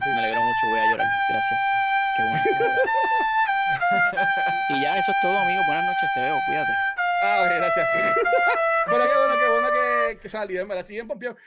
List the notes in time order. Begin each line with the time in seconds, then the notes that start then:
0.00 G5
0.32 A5
0.98 G5
2.86 A5
3.47 G5
3.80 F5
4.15 G5
6.97 F5
7.59 E5
8.24 F5
8.54 E5
8.87 D5